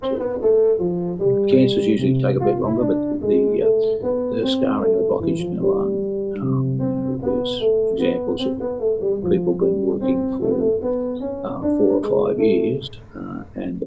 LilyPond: \new Staff \with { instrumentName = "tuba" } { \time 4/4 \tempo 4 = 150 c'8 b8 a4 f4 g4~ | g4 c4 f'8 e'8 d'4 | gis4 a4 b4 c'4 | a4 e8 f8 g2 |
c4 c'4 b4 a4 | b4 c'8 b8 a8 g8 f4 | g4 c'4 a16 b16 a8 b4 | cis'4 d'4 gis4 a4 | }